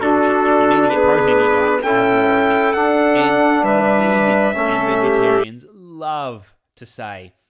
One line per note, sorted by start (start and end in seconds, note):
0.00 1.82 D4
0.00 0.92 D4
0.00 0.91 F#4
0.00 0.89 A4
0.89 1.83 B3
0.89 1.82 G#4
0.89 1.80 B4
1.82 2.73 C#4
1.82 2.74 E4
1.82 3.63 A4
1.82 2.73 G5
2.73 3.63 D4
2.73 4.52 D4
2.73 3.64 F#5
3.63 4.54 G3
3.63 4.54 B4
3.63 5.44 E5
4.52 5.44 A3
4.52 5.43 C#4
4.52 5.01 A4
5.01 5.44 G4